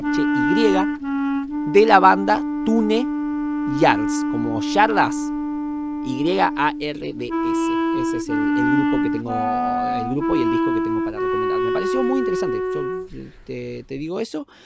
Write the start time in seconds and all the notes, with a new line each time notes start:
0.00 D4
0.99 C#4
1.45 D4
7.27 E4
8.24 D4
9.24 B3
10.16 E4
11.13 F#4